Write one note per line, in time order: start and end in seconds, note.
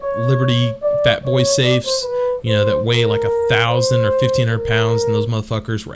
0.00 0.80 C#5
0.81 1.22 D5
1.23 1.63 C#5
1.63 1.83 D5
1.84 2.01 C5
2.01 2.42 B4
2.45 2.86 C5
2.86 3.66 A#4
3.66 4.48 C5
4.48 5.29 A#4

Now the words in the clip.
Liberty Fat Boy safes. You know that weigh like a thousand or fifteen hundred pounds, and those motherfuckers were